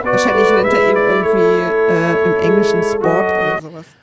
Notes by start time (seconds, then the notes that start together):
0.00 B3 F#4 B4 D5
0.33 A3
0.63 G#3 E4 E5
0.95 D5
1.22 A3 A4 C#5
2.42 G#3
3.00 F#3 F#4 D#5